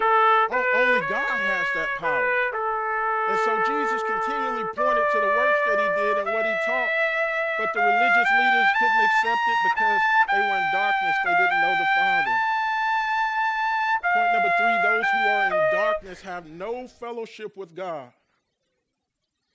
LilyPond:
\new Staff \with { instrumentName = "trumpet" } { \time 4/4 \tempo 4 = 120 a'4 b'4 cis''2 | b'4 a'2.~ | a'4. d''2~ d''8~ | d''8 e''2. f''8~ |
f''8 g''4 a''4 ais''4 a''8~ | a''8 g''2 f''8 g''4~ | g''8 a''2.~ a''8 | f''2 g''4 dis''4 | }